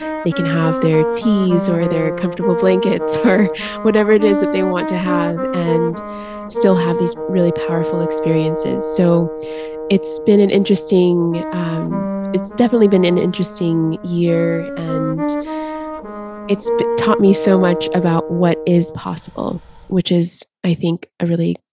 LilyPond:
\new Staff \with { instrumentName = "bassoon" } { \time 4/4 \tempo 4 = 101 dis'8 cis'8 c'8 ais8 gis8 g8 f4 | ais4 dis4 gis4 d'4 | dis'8 d'8 c'8 ais8 gis4 ais4 | dis1~ |
dis2. dis'4 | g4 gis2. | cis'4 c'8 d'8 dis'4 gis4 | ais4 dis2. | }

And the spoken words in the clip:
they can have their teas or their comfortable blankets or whatever it is that they want to have and still have these really powerful experiences. So it's been an interesting, um, it's definitely been an interesting year and it's taught me so much about what is possible, which is, I think, a really